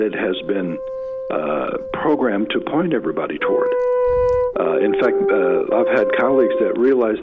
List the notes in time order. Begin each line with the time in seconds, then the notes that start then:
0.00 C5
3.40 B4
4.53 G4
5.67 C5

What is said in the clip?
it has been uh, programmed to point everybody toward. Uh, in fact, uh, I've had colleagues that realized